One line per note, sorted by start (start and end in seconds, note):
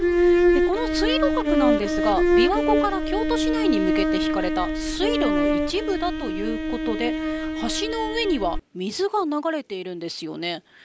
0.00 0.71 F4
0.74 1.44 D#4
1.44 1.80 D4
1.83 2.15 D#4
2.15 2.51 F4
2.53 2.88 D4
2.88 4.99 D#4
4.99 5.71 D4
5.75 8.59 D#4